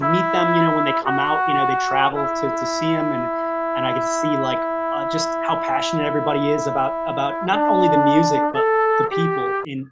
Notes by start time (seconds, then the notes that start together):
0.00 E4
1.05 F#4
2.14 E4
7.50 D4
8.54 A4
9.10 G4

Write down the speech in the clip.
meet them. You know, when they come out, you know, they travel to to see them, and and I get to see like uh, just how passionate everybody is about about not only the music but the people. And